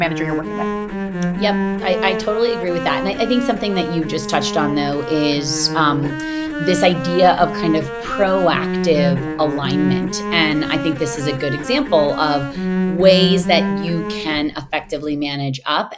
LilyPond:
\new Staff \with { instrumentName = "cello" } { \time 4/4 \tempo 4 = 134 dis4 gis4 g8 f8 g4 | a4 ais4 c'4 cis'4 | ais4 gis2 ais4 | dis4. dis'4 d'4 c'8~ |
c'8 gis4 ais8 c'8 cis'8 fis4 | f8 dis8 cis8 fis4 gis4 cis'8~ | cis'8 ais8 c'8 f'8 c'8 gis8 cis'4 | fis4 f4 g4 gis4 | }